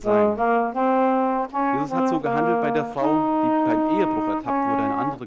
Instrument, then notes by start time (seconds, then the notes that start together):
saxophone
0.03 G#3
0.37 A#3
0.73 C4
1.50 C#4
1.87 C4
2.21 A#3
2.98 D#4
4.41 C#4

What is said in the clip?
sein. Jesus hat so gehandelt bei der Frau, die beim Ehebruch ertappt wurde, eine andere